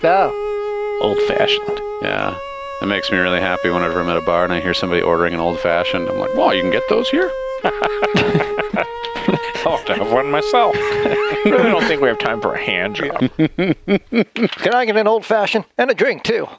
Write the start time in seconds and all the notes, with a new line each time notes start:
0.00 G#4
2.19 C#5
5.46 C5
7.61 G#4
8.74 A#4
9.82 G#4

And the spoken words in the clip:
Oh, Old fashioned. Yeah. It makes me really happy whenever I'm at a bar and I hear somebody ordering an old fashioned. I'm like, wow, you can get those here? I'll have to have one myself. really don't think we have time for a hand job. Can I get an old fashioned and a drink too?